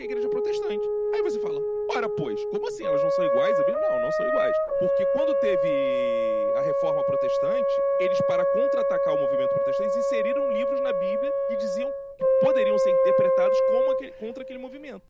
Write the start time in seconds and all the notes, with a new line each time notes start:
0.00 G#4
2.81 C#5
3.73 D#5
4.68 C#5
12.20 C5